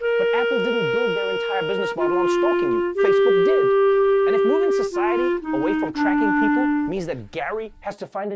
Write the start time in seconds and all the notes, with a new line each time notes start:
0.00 A#4
1.97 F4
2.94 G4
4.90 F4
5.41 D#4
5.94 D4